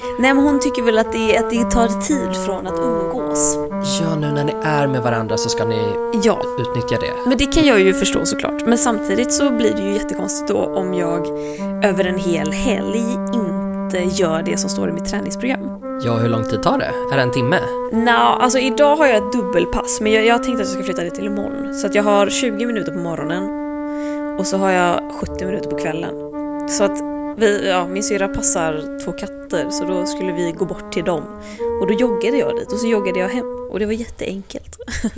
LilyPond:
\new Staff \with { instrumentName = "bassoon" } { \time 4/4 \tempo 4 = 57 b4 a8 g8 fis8 e8 d8 g8 | a4 ais4 b4 cis'4 | d'2 d4 g4~ | g2. c'4 |
b4 a4 b4 c'4 | cis'2 d'2 | d4 d'4 cis'2 | d'4 gis4 ais4 b4 | }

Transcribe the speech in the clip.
Nej men hon tycker väl att det, att det tar tid från att umgås. Ja, nu när ni är med varandra så ska ni Ja, utnyttja det. men det kan jag ju förstå såklart. Men samtidigt så blir det ju jättekonstigt då om jag över en hel helg inte gör det som står i mitt träningsprogram. Ja, hur lång tid tar det? Är det en timme? Nå, alltså idag har jag ett dubbelpass, men jag, jag tänkte att jag ska flytta det till imorgon. Så att jag har 20 minuter på morgonen och så har jag 70 minuter på kvällen. Så att vi, ja, min syrra passar två katter, så då skulle vi gå bort till dem. Och då joggade jag dit och så joggade jag hem. Och det var jätteenkelt.